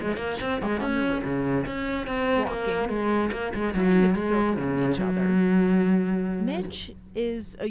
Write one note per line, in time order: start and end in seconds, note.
0.00 0.16 G#3
0.16 0.37 A#3
0.41 0.61 C4
0.62 0.80 G#3
0.80 1.22 C#4
1.23 1.65 C#3
1.66 2.06 C#4
2.06 2.47 C4
2.47 2.88 A#3
2.89 3.30 G#3
3.32 3.53 A#3
3.54 3.73 G#3
3.73 4.14 F#3
4.14 4.56 G#3
4.56 4.96 C#3
4.96 6.63 F#3